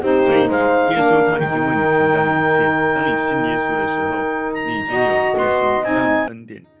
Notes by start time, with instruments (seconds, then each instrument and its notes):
0.00 double bass C4, saxophone D#4, horn G4, clarinet C5
0.25 double bass A#3
0.48 double bass G#3, horn C5, clarinet F5
0.93 double bass A#3, saxophone D4, horn A#4
1.38 double bass D#3, clarinet G5
1.44 saxophone D#4
4.53 clarinet A#5
4.87 double bass D#4, saxophone F#4, horn D#5
5.37 double bass B3, clarinet C6
5.83 double bass C4, saxophone D#4, clarinet G#5